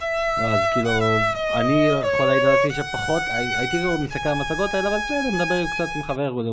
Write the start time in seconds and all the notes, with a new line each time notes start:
0.00 E5
0.85 F#5
1.00 E5
1.34 D#5
2.03 C#5
2.69 F#5
4.10 G#5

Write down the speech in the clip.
אז כאילו, אני יכול להעיד על עצמי שפחות, הי- הייתי מסתכל על המצגות האלה, אבל בסדר, מדבר קצת עם חבר